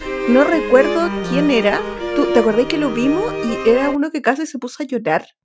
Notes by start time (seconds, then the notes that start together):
0.00 C4 D#4 G4 C5
0.24 A#3
0.49 G#3 G#4
0.75 F4 D5
0.98 G3 G4 A#4 D#5
1.23 F3
1.48 G3
1.72 G#3
1.99 A#3 F4 D5
2.49 D#3 G4 D#5
3.46 C4 C5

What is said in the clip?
no recuerdo quién era. ¿Tú, ¿Te acordás que lo vimos? Y era uno que casi se puso a llorar.